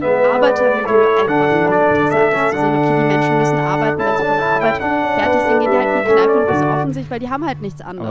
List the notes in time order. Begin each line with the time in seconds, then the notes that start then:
0.00 G#3 B3 B4 E5
0.45 D5
0.85 A3 E4 A4 C#5
1.26 D3 D4 F#5
1.50 E3
1.68 F#3 D5
1.90 D3
2.10 A3 E5
2.32 C#4
2.51 D3 D4 F#5
3.96 C#4 E4 A5
4.20 D4
4.39 E4
4.60 G5
4.79 D4 F#5
5.02 C#4
5.23 B3 B4
5.46 A3
5.64 G3 E5
6.03 A3 C#4 A4
6.27 D5
6.47 D3 F#4